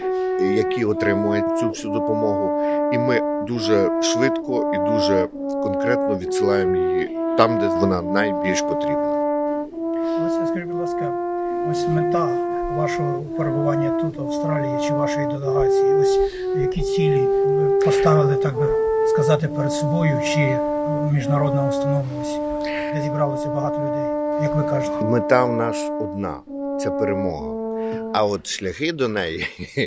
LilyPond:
\new Staff \with { instrumentName = "horn" } { \time 4/4 \tempo 4 = 68 fis'4 e'4 d'2 | e'4 d'4 cis'4 fis'4 | e'4 d'2 e'4 | f'2. e'4 |
d'4. g'4 fis'8 g'4~ | g'4 a'4 d'2 | cis'4 d'2.~ | d'2 cis'4 a4 | }